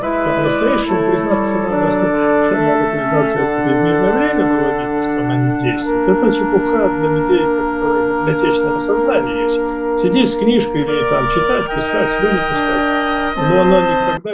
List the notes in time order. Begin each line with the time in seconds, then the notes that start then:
0.00 G#3 E4 B4 E5
0.44 D5
0.86 A3 A4 C#5
1.28 G3
1.68 F#3 D4 D5
2.11 D3
2.53 A3 E5
2.92 C#4
3.35 D3 D4 F#5
5.85 A#3 A#4 F5
10.86 A#4 D5
11.66 D#4 D#5 G5
12.51 D4
13.34 C4 C5 A5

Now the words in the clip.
по-настоящему признаться надо, надо признаться, это и в мирное время было видно, что она не действует. Это чепуха для людей, которые библиотечное сознание есть. Сидеть с книжкой и там читать, писать, слюни пускать. Но оно никогда